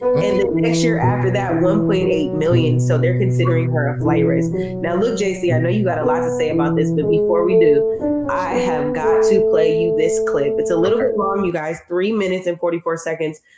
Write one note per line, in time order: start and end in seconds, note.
0.01 0.50 B3
0.50 1.00 E3
1.01 1.48 B2
1.48 1.98 E3
1.99 2.49 F#3
2.50 4.00 B2
4.00 4.50 E3
4.52 5.48 F#3
5.48 5.98 B2
6.02 6.50 B3
6.50 7.00 E3
7.01 7.48 G#3
7.48 7.98 A3
8.00 8.24 D4
8.24 8.49 C#4
8.51 9.01 B3
9.01 11.50 A3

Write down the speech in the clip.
Mm-hmm. And the next year after that, 1.8 million. So they're considering her a flight risk. Now, look, JC, I know you got a lot to say about this, but before we do, I have got to play you this clip. It's a little okay. bit long, you guys, three minutes and 44 seconds,